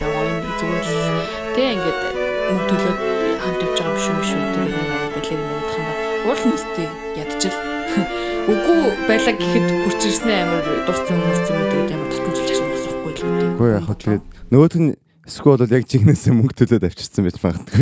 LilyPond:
<<
  \new Staff \with { instrumentName = "violin" } { \time 4/4 \tempo 4 = 141 e''1 | fis''4 d''4 e''2 | dis''4 e''2 fis''4 | e''1~ |
e''4 f''2. | g''2 a''2 | f''4 e''4 d''2 | c''2. gis'4 | }
  \new Staff \with { instrumentName = "violin" } { \time 4/4 cis''4 b'8 cis''8 d''4 cis''4~ | cis''4 b'2 a'4 | b'2 a'2~ | a'1~ |
a'2. d''4~ | d''4 c''2. | d''4. c''4. b'4 | g'2. f'4 | }
  \new Staff \with { instrumentName = "viola" } { \time 4/4 a'4 b'4 a'8 gis'8 a'4 | fis'2 g'4 fis'8 e'8 | fis'4 g'4 cis'4 d'4 | cis'1~ |
cis'4 d'4. e'8 f'4~ | f'4 e'4 f'4. e'8 | d'4 e'8 g'8 a'4 g'8 f'8 | e'2. c'4 | }
  \new Staff \with { instrumentName = "cello" } { \time 4/4 a4 gis4 e4 a4 | ais4 b8 a8 g4 c'4 | b8 a8 g4. fis8 e8 d8 | a1~ |
a4 d'4. c'8 ais8 a8 | ais8 g8 c'4 f4 a4 | b4 c'4 f4 g4 | c2. f4 | }
>>